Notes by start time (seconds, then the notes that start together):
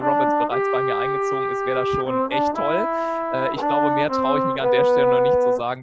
0.00 D4
0.51 G4
2.06 C4
2.30 D4
2.54 E4
3.60 D4
4.08 C4
4.62 B3